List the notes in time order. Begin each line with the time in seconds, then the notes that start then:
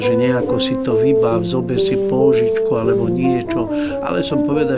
0.01 B3
0.46 C4
0.88 A3
1.29 F3
1.74 G3
2.16 A3
2.83 G3
3.01 F3
3.23 F4
3.46 E4
3.66 D4
3.88 C#4
4.29 D4
4.53 A#3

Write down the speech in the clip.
že nejako si to vybav, zober si pôžičku alebo niečo. Ale som povedal,